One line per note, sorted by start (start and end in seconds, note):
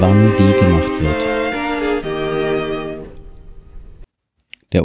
0.00 1.00 C4
0.00 1.51 D#4
0.00 1.01 G4
0.00 1.01 C5
1.01 1.52 A3
1.01 1.51 C5
1.01 2.02 F5
1.51 2.03 A#3
1.51 2.01 D4
1.51 1.76 A#4
1.79 2.03 G#4
2.02 3.03 D#3
2.02 3.04 A#3
2.02 3.03 G4
2.02 3.02 D#5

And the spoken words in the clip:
wann wie gemacht wird. Der